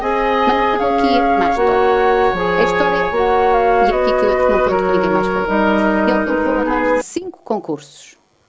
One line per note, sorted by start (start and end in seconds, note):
0.00 0.79 C4
0.00 1.56 G#4
0.00 0.78 D#5
0.00 0.79 G#5
0.79 1.55 C#4
0.79 4.30 C#5
0.79 1.56 F5
1.55 2.32 A#3
1.55 2.34 F#4
1.55 2.34 F#5
2.32 3.10 F3
2.32 3.13 G#4
2.32 3.16 G#5
3.10 3.88 A#3
3.10 5.46 F#4
3.17 3.53 F#5
3.53 3.91 F5
3.90 4.68 B3
3.90 4.68 D#5
4.33 4.70 B4
4.68 5.46 F#3
4.68 6.65 A#4
4.68 5.46 C#5
5.46 6.25 G3
5.46 7.01 D#4
5.46 6.26 D#5
6.25 6.64 G#3
6.25 7.01 B4
6.65 7.01 B3
6.65 7.01 G#4